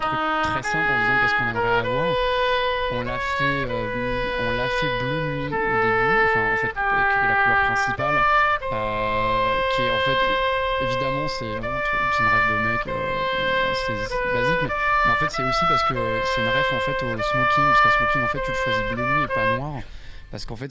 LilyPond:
\new Staff \with { instrumentName = "oboe" } { \time 4/4 \tempo 4 = 98 dis'4 gis'4. ais'8 b'4~ | b'4 cis''4 b'2~ | b'4 a'2 g'4~ | g'4 d''4 c''2~ |
c''2. d''4~ | d''4 c''2 b'4 | d''4 e''4 c''2 | d''2 c''4 d''8 c''8 | }